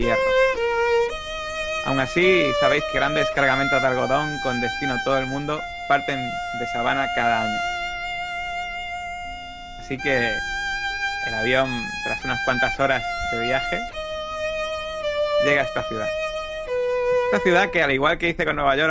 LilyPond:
\new Staff \with { instrumentName = "violin" } { \time 4/4 \tempo 4 = 108 c''4 ais'4 dis''2 | d''4 dis''4 f''4 g''4~ | g''2 f''2~ | f''1~ |
f''2 g''2~ | g''4 gis''4 g''4 f''4~ | f''4 dis''2 d''4 | dis''2 b'2 | }